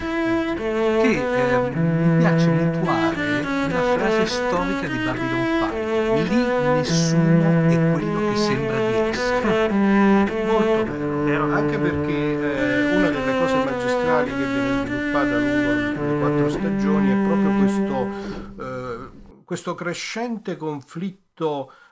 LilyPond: \new Staff \with { instrumentName = "cello" } { \time 4/4 \tempo 4 = 105 e'4 a4 b4 e4~ | e4 e'8 d'8 cis'8 b8 a8 b8 | cis'8 dis'8 e'4 a4 b4 | e2 gis4 a4 |
b8 a8 g4 a4 d4~ | d2 d'4 c'4 | b4 cis'4 d'2 | d4 g2. | }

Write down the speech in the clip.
Eh, che eh, mi piace mutuare una frase storica di Babylon 5. Lì nessuno è quello che sembra di essere. Molto vero. vero. anche perché eh, una delle cose magistrali che viene sviluppata lungo le quattro stagioni è proprio questo, eh, questo crescente conflitto